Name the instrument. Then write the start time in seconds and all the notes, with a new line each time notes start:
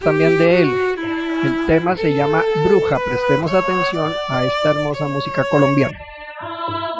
violin
0.01 G4
0.51 F#4
0.97 E4
1.96 A4
2.94 B4
3.47 C#5
3.92 D5
4.93 C#5